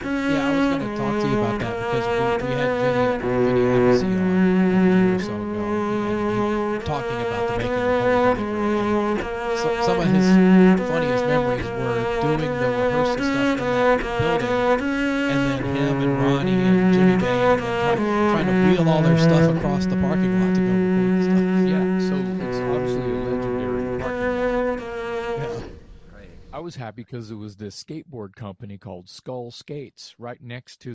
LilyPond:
\new Staff \with { instrumentName = "cello" } { \time 4/4 \tempo 4 = 75 cis'4 gis4 ais4 b4 | b,4 fis4. gis4.~ | gis8 ais4 b4 gis4 ais8~ | ais8 fis4 b4 ais4 b8~ |
b8 cis'8 b8 ais8 b8 cis'4 cis8~ | cis8 fis4 b8 ais8 gis8 fis8 e8~ | e8 fis2.~ fis8 | b,2 b4 ais4 | }